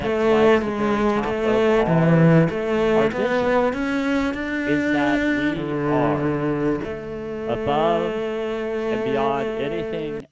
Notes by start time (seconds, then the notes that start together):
0.01 A3
0.61 G#3
1.24 A3
1.86 E3
2.49 A3
3.12 B3
3.73 C#4
4.34 D4
5.56 D3
6.84 A3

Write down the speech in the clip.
that's why it's the very top of our, our vision, is that we are above and beyond anything